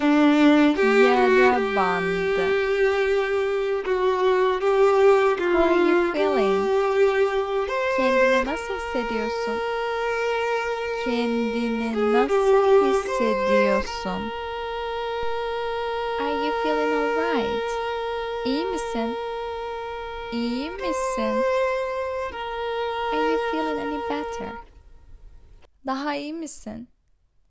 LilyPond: \new Staff \with { instrumentName = "violin" } { \time 4/4 \tempo 4 = 78 d'4 g'8 fis'8 g'2~ | g'4 fis'4 g'4 f'4 | g'2 c''4 ais'4~ | ais'2.~ ais'8 gis'8 |
g'4 c''4 ais'2~ | ais'1~ | ais'2. c''4~ | c''4 ais'2. | }